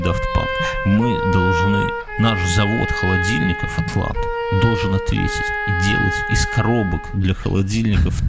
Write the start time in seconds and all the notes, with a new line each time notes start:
0.00 C5
1.00 A#4
2.07 G#4
4.14 A#4
5.14 G#4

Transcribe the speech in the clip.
Daft Punk, мы должны, наш завод холодильников «Атлант», должен ответить и делать из коробок для холодильников